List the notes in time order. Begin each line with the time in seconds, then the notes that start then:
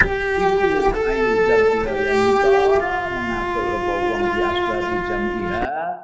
0.00 G4
0.93 A4
1.87 G4
2.80 F4